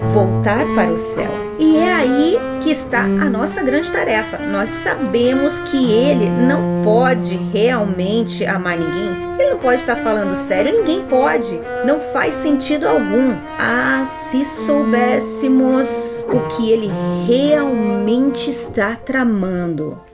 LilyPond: \new Staff \with { instrumentName = "double bass" } { \time 4/4 \tempo 4 = 103 a,4 a4 gis4 a8 b8 | c'4 g4 g'8 f'8 e'8 d'8 | e'8 c'8 f'4 f2~ | f2. f'4~ |
f'8 e'8 d'8 cis'8 d'8 c'8 ais4 | b4 c'4 d'4 dis'4~ | dis'4 a2 ais4 | dis4 f4 ais2 | }